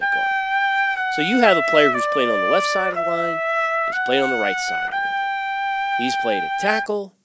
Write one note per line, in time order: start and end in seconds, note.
0.00 0.96 G5
0.96 1.45 F#5
1.45 1.94 E5
1.94 2.92 D5
2.95 3.92 E5
3.92 4.90 F#5
4.91 6.86 G5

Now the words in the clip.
at guard. So you have a player who's playing on the left side of the line, he's playing on the right side of the line. He's played at tackle,